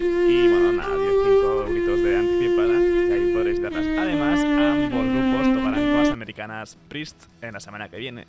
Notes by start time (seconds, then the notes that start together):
0.00 F4
0.82 G4
1.67 F4
3.71 D#4
4.09 D4
4.91 C4
5.74 D4